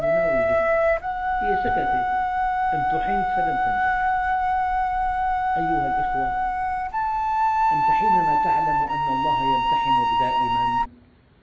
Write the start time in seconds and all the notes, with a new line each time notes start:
0.00 E5
1.01 F#5
6.91 A5
8.87 A#5